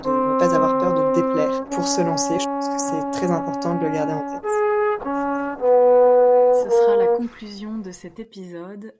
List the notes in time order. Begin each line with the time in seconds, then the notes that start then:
0.00 C4
1.66 C#4
4.43 G#4
5.03 C#4
5.58 B3
6.65 A#3